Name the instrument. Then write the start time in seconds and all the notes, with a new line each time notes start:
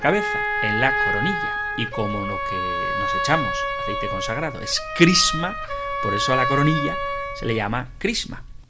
oboe
0.00 G#4
1.91 C#5
4.75 D#5
5.68 C#5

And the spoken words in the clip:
cabeza, en la coronilla. Y como lo que nos echamos aceite consagrado es crisma, por eso a la coronilla se le llama crisma.